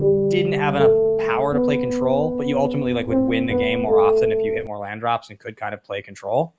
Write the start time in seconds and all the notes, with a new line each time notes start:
0.00 G3
0.76 A3
1.51 B3
3.10 C4
3.49 B3
3.86 A3